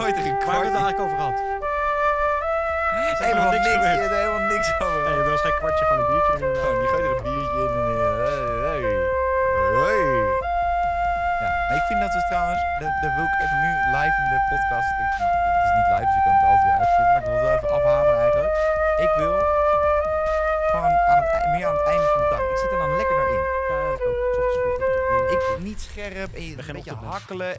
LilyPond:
\new Staff \with { instrumentName = "flute" } { \time 4/4 \tempo 4 = 75 g'2 d''4 e''4 | f''4 e''4 d''4 dis''8 d''8 | c''4 d''2 c''4~ | c''4 f''2. |
g''2. f''4 | g''4 f''8 dis''8 d''4 dis''4 | d''4 dis''4 f''8 e''16 f''16 d''4 | c''2 b'4 c''4 | }